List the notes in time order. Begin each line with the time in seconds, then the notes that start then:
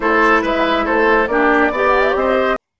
0.00 A3 E4 A4 C5
0.41 G#3 B4 E5
0.85 A3 A4 C5
1.27 A#3 D4 G4 D5
1.70 B3 G4 D5
2.15 C4 C5 D#5